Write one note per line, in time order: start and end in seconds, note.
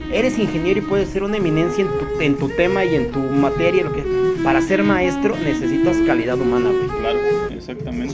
0.00 1.24 D#4
1.27 2.49 G#4
2.49 3.11 A#4
3.12 4.04 G#4
4.04 4.35 F#4
4.37 4.68 E4
4.68 4.99 D#4
5.00 5.31 C#4
5.33 5.62 D#4
5.62 6.24 E4
6.27 6.88 F#4
6.88 7.49 G#4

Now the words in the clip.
Eres ingeniero y puedes ser una eminencia en tu, en tu tema y en tu materia, lo que... Para ser maestro necesitas calidad humana, güey. Claro, exactamente.